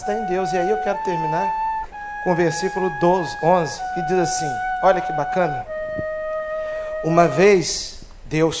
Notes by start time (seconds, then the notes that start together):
0.00 F#5
0.91 A5
1.91 G#5
3.76 F#5
5.65 D#5